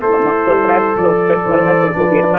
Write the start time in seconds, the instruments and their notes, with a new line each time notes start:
0.00 tuba A3, horn E4, trombone A4, trumpet C5
0.47 tuba G3
0.96 tuba F3, horn A4, trumpet D5
1.44 tuba E3, horn C5
1.93 tuba F3, trombone D4, horn B4